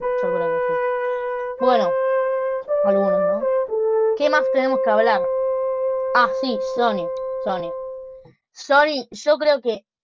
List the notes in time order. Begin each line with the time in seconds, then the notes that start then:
0.00 B4
1.58 C5
2.67 D5
3.40 C5
3.68 A4
4.20 C5